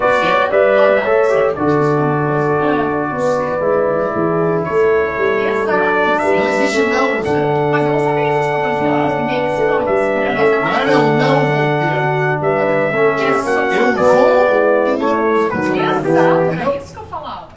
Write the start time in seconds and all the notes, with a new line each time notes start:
0.00 B3 F#4 B4 D5
0.28 C#5
0.50 G3 B4 D5 E5
1.02 A3 A4 C#5
1.29 G4
1.54 D3 F#4 A4 D5
2.59 D4
3.10 B3 B4
3.60 G#3 E4
4.13 E3 G#4
4.64 A3 A4 C#5
5.17 G3
5.70 F#3 D4 D5
6.18 G3 B4 E5
6.71 A3 C#4 A4
7.22 D3 D4 F#5
8.78 D4
9.05 C#4
9.29 B3 B4
9.56 A3
9.85 G3 E5
10.32 A3 C#4 A4
10.85 D3 D4 F#5
11.88 F#4
12.41 G3 B4 E5
12.91 A3 C#4 A4
13.17 G4
13.44 A#3 F#4 F#5
13.96 B3 D5
14.47 G#3 E4
14.97 A3 C#5
15.50 D#3 F#3 F#4 B4
15.77 A4
16.03 E3 B3 E4 G4